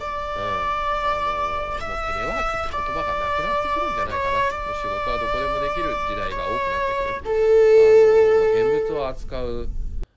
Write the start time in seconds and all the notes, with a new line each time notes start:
0.00 D5
1.80 E5
2.72 D5
4.10 C#5
4.51 D5
6.31 C#5
7.25 A4